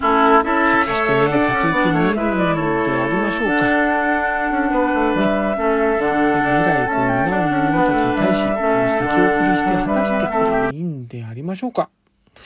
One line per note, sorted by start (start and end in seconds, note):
0.00 0.44 A3
0.00 0.42 C#4
0.00 0.44 E4
0.00 0.43 A4
0.42 0.87 C#4
0.42 0.85 E4
0.42 0.86 A4
0.42 1.25 E5
0.85 1.29 A3
0.85 1.71 A4
0.85 1.29 C#5
1.25 1.51 D4
1.25 1.94 D5
1.25 2.11 F#5
1.51 1.71 C#4
1.71 1.92 B3
1.71 2.14 D4
1.92 2.13 A3
1.92 2.15 C#5
2.13 2.58 G#3
2.13 3.44 E4
2.13 2.55 B4
2.13 2.35 E5
2.37 2.55 D5
2.55 3.43 A3
2.55 4.69 A4
2.55 3.41 C#5
3.43 4.51 D4
3.43 5.54 D4
3.43 5.16 F#5
4.51 4.70 C#4
4.70 4.92 B3
4.70 5.56 B4
4.94 5.14 A3
5.14 5.57 G3
5.14 6.01 E5
5.54 5.97 A3
5.54 5.97 C#4
5.54 7.71 A4
5.97 6.40 D3
5.97 6.86 D4
5.97 6.86 F#5
6.43 6.86 D4
6.86 7.27 A3
6.86 7.28 C#4
6.86 7.07 A5
7.07 7.29 G5
7.27 8.55 D4
7.27 7.49 D4
7.27 8.15 F#5
7.49 7.71 C#4
7.71 7.91 B3
7.71 8.55 B4
7.91 8.12 A3
8.15 8.59 G3
8.15 9.00 E5
8.55 9.02 A3
8.55 8.98 C#4
8.55 9.83 A4
8.98 9.64 D3
8.98 10.05 D4
8.98 9.86 F#5
9.64 9.85 F#3
9.85 10.27 G3
9.85 10.29 B4
9.85 10.71 E5
10.08 10.19 C4
10.20 10.30 B3
10.29 10.71 A3
10.29 10.71 C4
10.29 10.50 A4
10.50 10.71 G4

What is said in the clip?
果たしてね先行き見えるんでありましょうか。ね未来こう担う見物たちに対しこう先送りして果たしてこれでいいんでありましょうか。